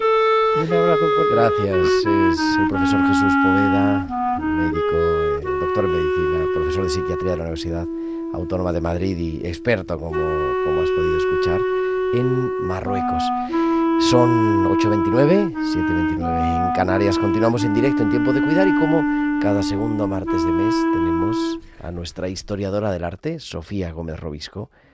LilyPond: \new Staff \with { instrumentName = "clarinet" } { \time 4/4 \tempo 4 = 89 a'4 gis'4. fis'8 e'8 dis'8 | cis'2 b8 dis'8 gis'4 | fis'2. e'4~ | e'2. fis'4~ |
fis'2. b4 | e'2. dis'4 | b4 e'4 d'2~ | d'2 e'2 | }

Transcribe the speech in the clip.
Un abrazo fuerte. Gracias. Es el profesor Jesús Poveda, médico, eh, doctor en medicina, profesor de psiquiatría de la Universidad Autónoma de Madrid y experto, como, como has podido escuchar, en Marruecos. Son 8.29, 7.29 en Canarias. Continuamos en directo en Tiempo de Cuidar y como cada segundo martes de mes tenemos a nuestra historiadora del arte, Sofía Gómez Robisco,